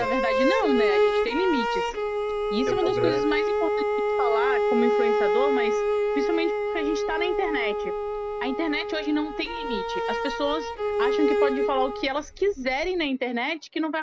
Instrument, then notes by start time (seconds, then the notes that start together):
violin
0.00 C5
0.62 G#4
1.28 A#4
1.94 G#4
9.45 A#4
10.76 G#4